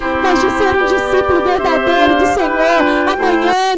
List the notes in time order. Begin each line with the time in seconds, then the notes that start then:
0.00 C4 E4 G4 C5
0.77 B3 G4 D5
1.57 C4 C5 E5
1.96 D4 F5
2.37 E4 B4 G5
2.75 D4 F4
3.16 A3 E4 C5